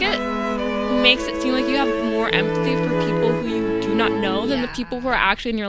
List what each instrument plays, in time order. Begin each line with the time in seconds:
0.00 cello G#3, viola B3, violin B4 E5
0.57 violin D5
1.14 cello A3, viola E4, violin C#5
1.71 violin A4
2.30 cello E3, viola D4, violin B4
2.90 violin G#4
3.44 cello A2, viola C#4, violin E4 A4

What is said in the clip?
it makes it seem like you have more empathy for people who you do not know than the people who are actually in your